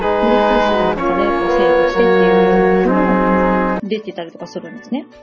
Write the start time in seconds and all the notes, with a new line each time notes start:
0.00 G#3 D#4 G#4 B4
0.69 F#4
0.95 A#3 C#4 F4 C#5
1.46 B3
1.92 F#3 A#3 F#4
2.84 C4 D#4 G#4